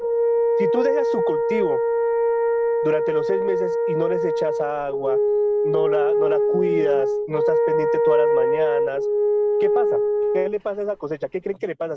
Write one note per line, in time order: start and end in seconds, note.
0.00 4.86 A#4
4.87 7.30 G#4
7.30 8.92 A#4
8.93 10.56 G#4